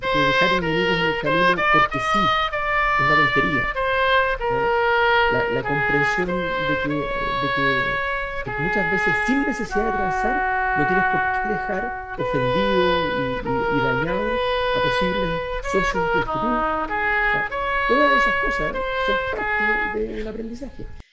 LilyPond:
\new Staff \with { instrumentName = "oboe" } { \time 4/4 \tempo 4 = 96 c''4 ais'4 c''8 d''8 dis''4 | d''2 c''4 ais'4~ | ais'4 gis'4 c''4 cis''4~ | cis''4. gis'2 fis'8~ |
fis'2.~ fis'8 b'8~ | b'4. ais'4 b'4.~ | b'4 cis''8 ais'8 dis'4 gis'4 | cis''2 c''4 gis'4 | }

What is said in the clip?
dejar enemigos en el camino porque sí es una tontería. La, comprensión de que, de, que, muchas veces sin necesidad de transar no tienes por qué dejar ofendido y, dañado a posibles socios del futuro. todas esas cosas son parte de un aprendizaje.